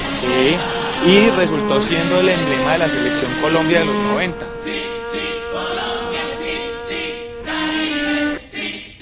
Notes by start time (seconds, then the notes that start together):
0.01 C#4
0.23 C4
0.48 A#3
0.95 C4
1.40 G#3
1.88 C#4
2.32 C4
2.78 D4
3.27 D#4
3.73 G#3
4.18 A#3
7.45 D#4
7.89 D4